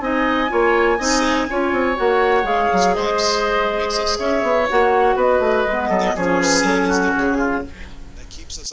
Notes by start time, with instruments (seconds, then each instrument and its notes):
0.00 bassoon C4, clarinet D#4, oboe D#5, flute G#5
0.48 bassoon A#3, clarinet F4, oboe C#5
0.98 bassoon C4, clarinet D#4, oboe D#5
1.49 bassoon C#4, clarinet F4, oboe C#5
1.72 bassoon C4
1.95 bassoon A#3, clarinet F#4, flute F#5
2.43 bassoon G#3, clarinet G#4, flute F5
2.72 bassoon F#3
2.94 bassoon G#3, oboe C5, flute D#5
4.18 bassoon C#4, oboe C#5, flute E5
4.42 bassoon B3
4.69 bassoon A#3, clarinet F#4, flute F#5
5.15 bassoon B3, oboe B4, flute D#5
5.39 bassoon A3
5.66 bassoon G#3, clarinet B3
5.89 bassoon F#3, oboe A4
6.15 bassoon F3, clarinet C#4, oboe G#4, flute C#5
6.40 flute B4
6.63 bassoon F#3, flute A4
6.88 oboe F#4
7.16 bassoon C#3, flute G#4
7.37 oboe F4